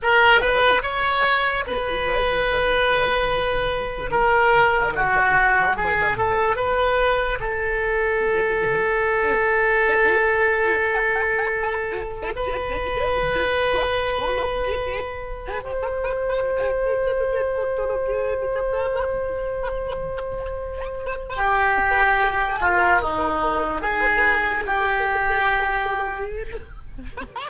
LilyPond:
\new Staff \with { instrumentName = "oboe" } { \time 4/4 \tempo 4 = 73 ais'8 b'8 cis''4 b'2~ | b'4 ais'4 fis'4 gis'8 a'8 | b'4 a'2.~ | a'2. b'4~ |
b'2. c''4~ | c''1~ | c''2 g'4. f'8 | dis'4 gis'4 g'2 | }